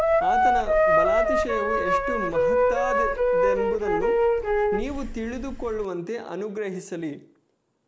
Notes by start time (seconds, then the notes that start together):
0.00 E5
0.20 F#5
0.65 D#5
1.04 E5
1.24 D#5
1.47 C#5
2.32 B4
2.73 C#5
3.16 B4
3.55 A#4
3.80 G#4
4.00 A#4
4.43 G#4